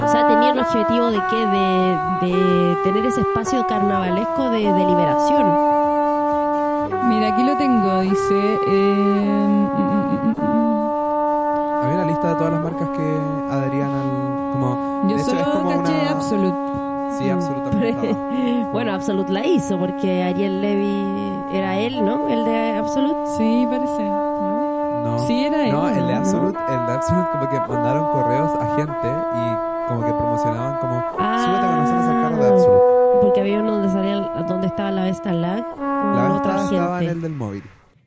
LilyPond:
\new Staff \with { instrumentName = "trombone" } { \time 4/4 \tempo 4 = 52 d'8 e'8 fis'4 g'4 fis'8 e'8 | d'2 fis'4 g'4 | cis'4 d'2 cis'4~ | cis'1~ |
cis'2. d'4~ | d'2. e'4 | d'4 e'4 d'8 e'8 fis'4 | b4 e'2 cis'4 | }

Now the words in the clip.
o sea, tenía el objetivo de qué, de, de tener ese espacio carnavalesco de, de liberación. Mira, aquí lo tengo. Dice... eh, mm, mm, mm. Había una lista de todas las marcas que adherían al... Como, Yo de hecho, solo es como caché una... Absolute. Sí, absolutamente estaba. bueno, Absolute la hizo porque Ariel Levy era él, ¿no? El de Absolute. Sí, parece, ¿no? No. Sí, era él, No, el de ¿no? Absolute, el de Absolute como que mandaron correos a gente y como que promocionaban como Ah. súbete con nosotros al carro de Absolute. Porque había uno donde salía, donde estaba la Vesta Lag con La otra gente. estaba en el del móvil.